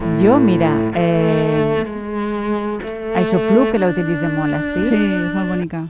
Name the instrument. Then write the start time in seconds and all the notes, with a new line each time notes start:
cello
0.00 A2
0.95 A3
1.85 G#3
2.83 A3
3.74 D4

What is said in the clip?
Jo, mira, eh, això plu, que la utilitzem molt així. Sí, és molt bonica.